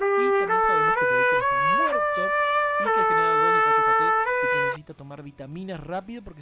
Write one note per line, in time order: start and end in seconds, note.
0.00 0.48 G4
0.48 0.96 A4
0.96 1.40 B4
1.40 1.88 C#5
1.91 2.85 D5
2.85 4.25 A4
4.25 4.73 B4